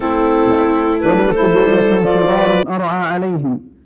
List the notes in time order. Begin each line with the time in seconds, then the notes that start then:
0.00 A3 C4 E4 A4
1.00 D4 B4
1.31 E4 A4 C5
1.64 G3
2.00 F3 F4 D5
2.34 B4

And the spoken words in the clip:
نعم. ولي صبية صغار أرعى عليهم.